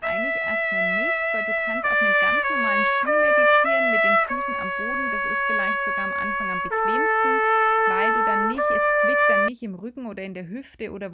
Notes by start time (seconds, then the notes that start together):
0.02 E5
1.83 D5
2.43 C#5
3.05 D5
3.64 E5
4.28 C#5
6.70 A4
8.57 D5